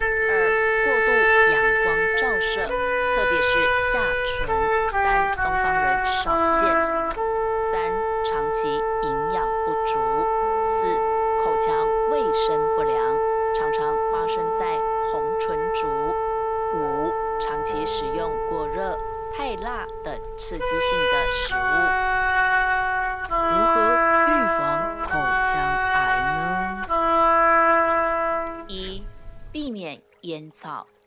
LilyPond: \new Staff \with { instrumentName = "oboe" } { \time 4/4 \tempo 4 = 67 a'2. b'4~ | b'4 a'8 g'8 fis'4 e'4 | a'1~ | a'1~ |
a'1~ | a'2. b'4 | fis'2 e'2 | fis'2 e'2 | }